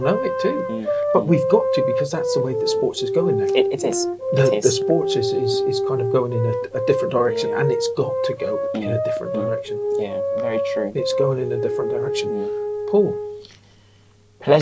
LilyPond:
\new Staff \with { instrumentName = "horn" } { \time 4/4 \tempo 4 = 143 c''2 d''4 c''4~ | c''4 b'4 a'4 g'4~ | g'4 f'4 c''4 g'4~ | g'2. b'4 |
c''4 ais'2 c''4 | cis''4 dis''4 cis''4 gis'4 | cis''2 c''4 gis'4~ | gis'1 | }